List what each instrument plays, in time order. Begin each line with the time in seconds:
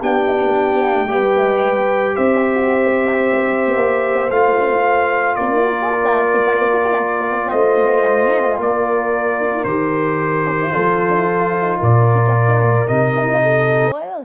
0.00 tuba B3, trombone D4, horn G4, trumpet G5
1.06 tuba G3, trombone G4, horn B4
2.14 tuba C4, horn C5, trumpet E5
3.75 tuba A#3
4.29 tuba A3, trombone F4, trumpet F5
5.35 tuba A#3, horn A#4, trumpet D5
7.50 tuba A3, horn C5, trumpet D#5
8.56 tuba A#3, horn A#4, trumpet D5
9.64 tuba D#3, trombone G4, trumpet C5
10.72 tuba F3, trombone F4, horn A4
11.78 tuba A#2, horn A#4, trumpet D5
12.87 tuba C3, trombone D#4, trumpet D#5
13.42 horn A4